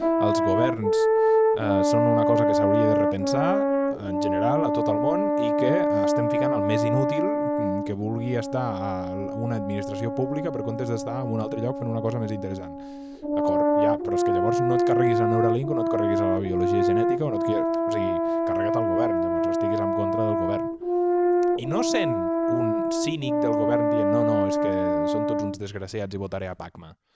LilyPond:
\new Staff \with { instrumentName = "horn" } { \time 4/4 \tempo 4 = 75 e'4 a'4 d'2 | cis'4 d'2.~ | d'2 cis'2~ | cis'1~ |
cis'8 d'4 f'2 e'8~ | e'8 f'4 e'2~ e'8~ | e'2 f'4 e'4~ | e'4 d'2. | }